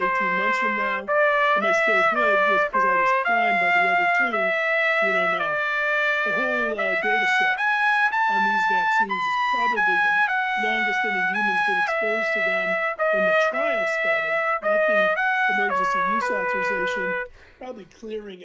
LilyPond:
\new Staff \with { instrumentName = "trumpet" } { \time 4/4 \tempo 4 = 111 c''2 d''4 e''4 | d''4 c''4 f''2 | e''2 d''2~ | d''8 e''8 fis''4 gis''4 a''4~ |
a''8. b''4~ b''16 gis''4 fis''4~ | fis''4 gis''4 e''2 | dis''4 e''2 dis''4 | fis''4 cis''4 b'2 | }